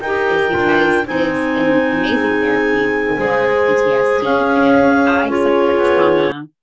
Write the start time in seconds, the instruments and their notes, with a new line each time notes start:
0.00 double bass D#4, clarinet G4 G5, horn A#4
0.50 double bass D4, clarinet F4
1.06 double bass C4, clarinet D#4 G#5, horn C5
2.12 horn G#4
3.17 double bass G#3, clarinet G#4, horn C5
4.21 double bass C#4, horn C#5, clarinet F5
5.27 clarinet F4 C#5, horn G#4
5.77 double bass B3